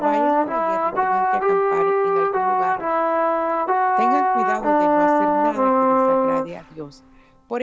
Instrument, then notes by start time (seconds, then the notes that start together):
trombone
0.00 D4
0.47 E4
0.96 F#4
1.41 G4
2.32 F#4
2.79 E4
3.67 F#4
4.63 D4
5.54 C4